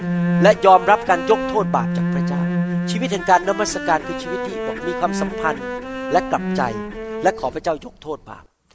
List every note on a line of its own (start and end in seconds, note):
0.00 0.53 F3
0.54 1.06 A#3
1.06 1.58 C4
1.58 3.17 F3
3.18 3.44 F4
3.44 3.71 E4
3.71 3.98 D4
4.03 4.24 C4
4.24 4.50 B3
4.50 4.76 A3
4.78 5.04 B3
5.04 5.30 G3
5.30 5.57 A3
5.58 5.82 B3
5.82 6.35 C4
6.37 6.63 F#3
6.64 6.91 G#3
6.93 7.46 A3